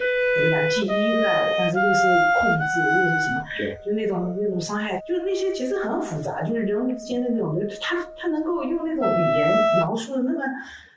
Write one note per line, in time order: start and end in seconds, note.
0.00 0.84 B4
0.87 1.73 D#5
1.74 2.58 F5
2.58 3.43 F#5
3.43 9.00 D#5
9.00 9.85 E5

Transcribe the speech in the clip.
怎么讲？既依赖，但是又是控制，又是什么？对，就那种那种伤害，就是那些其实很复杂，就是人物之间的那种，他他能够用那种语言描述的那么